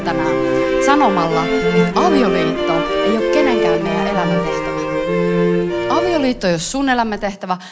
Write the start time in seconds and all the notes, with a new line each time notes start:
0.00 C3 E4 G4 C5
0.64 C4
0.97 A#3 D4
1.29 A3 C4 A4 F5
1.61 F3 A3
1.92 G3 A#3 G4 D#5
2.24 A3 C4
2.54 A#3 D4 F4 D5
2.87 D#4 G4
3.17 A3 F4 A4 C5
3.50 D5
3.79 G3 G4 A#4
3.85 D#5
4.14 F3 D5
4.43 D#3 C5
5.06 F3 F4 A4
5.67 A#2 A#4 D5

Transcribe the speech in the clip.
tänään sanomalla, että avioliitto ei ole kenenkään meidän elämän tehtävä. Avioliitto ei ole sun elämäntehtävä,